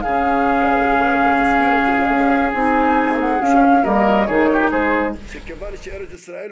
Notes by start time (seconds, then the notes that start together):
0.00 C#3 C#4 G#4 F5
2.09 C#4
2.52 C4 D#4 G#5
3.20 F#5
3.39 C#4 F5
3.81 G3 A#3 A#4 D#5
4.26 D#3 D#4 G#4 C#5
4.52 G4
4.70 G#3 G#4 C5